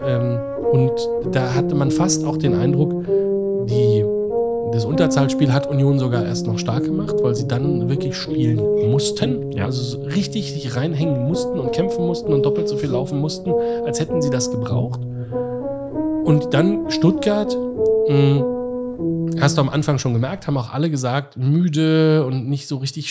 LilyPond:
\new Staff \with { instrumentName = "tuba" } { \time 4/4 \tempo 4 = 98 cis'4 ais4 fis8 f8 dis4 | f4 g4 gis4 ais4 | c'4 cis'4 f4 dis8 gis8 | cis8 f8 fis8 dis8 gis4 cis4~ |
cis2 cis'8 b8 ais4 | gis4 fis4 ais4 b4 | b,4 b8 cis'8 dis'8 b8 e'8 dis'8 | cis'8 b8 a4 b4 e4 | }